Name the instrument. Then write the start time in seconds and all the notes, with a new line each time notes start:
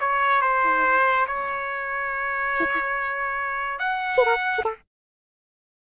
trumpet
0.00 C#5
0.41 C5
1.27 C#5
3.79 F#5